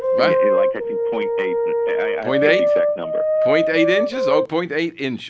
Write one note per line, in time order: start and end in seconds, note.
0.00 0.74 C5
0.76 2.24 A#4
2.25 2.99 D5
3.01 3.73 D#5
3.73 4.10 D5
4.11 4.45 C5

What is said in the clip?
What? Like I think point eight. I, point eight. exact number. Point eight inches. Oh, point eight inch.